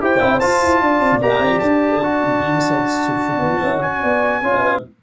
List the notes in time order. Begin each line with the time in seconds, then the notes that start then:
0.00 E4 G4 C5 G5
0.19 C4 E4
0.39 F4 A5
0.61 E4
0.81 D4 D5
0.99 C4
1.21 A#3 G4 A#5
1.39 C4
1.59 D4 A5
2.02 F#4
3.39 B3
3.62 C#4 C#5
3.80 G#5
4.01 B3 D5
4.42 C#4 F4 C#5
4.58 B4